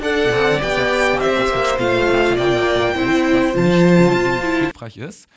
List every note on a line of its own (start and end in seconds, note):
0.00 0.29 D4
0.00 0.59 A4
0.00 1.20 D5
0.00 0.61 F#5
0.31 0.61 C4
0.59 1.19 B3
0.59 1.76 G4
0.59 1.19 G5
1.19 1.48 C4
1.19 2.35 C5
1.19 1.78 E5
1.48 1.78 A#3
1.78 2.37 A3
1.78 2.94 F4
1.78 2.37 F5
2.35 2.95 A#3
2.35 2.94 D5
2.35 3.55 G5
2.94 3.54 C4
2.94 3.52 E4
2.94 4.71 C5
3.52 4.12 F3
3.52 4.40 F4
3.52 4.71 A5
4.12 4.70 F4
4.43 4.71 E4